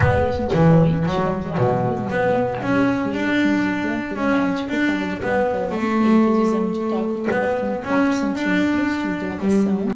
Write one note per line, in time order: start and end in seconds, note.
0.00 0.51 B3
0.53 1.06 E3
1.06 1.57 F#3
1.57 2.09 B2
2.09 2.61 B3
2.62 3.13 C#4
3.13 4.15 D4
4.15 4.68 C#4
4.69 5.21 D4
5.22 5.71 B3
5.71 7.28 A3
7.30 7.83 B3
7.84 8.35 C#4
8.35 9.39 D4
9.39 9.91 G3